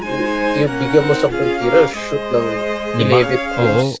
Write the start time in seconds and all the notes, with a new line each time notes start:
0.00 G#3 D#4 C5 G#5
0.65 A#3 C#4 A#4 F#5
0.97 C4 D#4
1.29 C#4 F4 G#4 F5
1.59 G4 A#4
1.92 G#3 G#4 C5 D#5
3.18 C#4 C#5 F5
3.51 C5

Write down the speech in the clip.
You bigyan mo 10 tira, shoot ng Lima. 11 times. Oo.